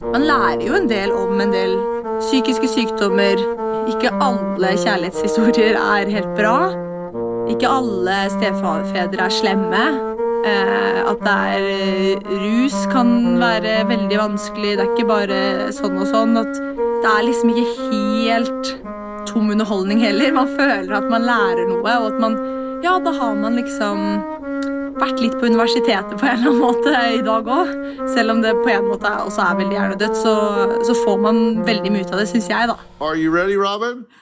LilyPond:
\new Staff \with { instrumentName = "bassoon" } { \time 4/4 \tempo 4 = 59 ais,4 ais4 a4 ais8 a8 | g8 f8 dis4 f4 ais,4 | g4 a4 ais4 g4 | gis8 g8 f8 g8 gis8 ais8 c'8 cis'8~ |
cis'8 ais4 c'4 gis4 cis'8~ | cis'8 c'8 ais8 c'4 cis'4 dis'8 | cis'8 c'8 ais8 gis8 ais8 c'8 cis'8 c'8 | ais8 gis8 g8 a8 ais4 f4 | }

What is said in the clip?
Man lærer jo en del om en del psykiske sykdommer. Ikke alle kjærlighetshistorier er helt bra. Ikke alle stefedre er slemme. Eh, at det er eh, Rus kan være veldig vanskelig. Det er ikke bare sånn og sånn. At det er liksom ikke helt tom underholdning heller. Man føler at man lærer noe, og at man Ja, da har man liksom vært litt på universitetet på en eller annen måte i dag òg. Selv om det på en måte også er veldig hjernedødt, så, så får man veldig mye ut av det, syns jeg, da. Are you ready, Robin?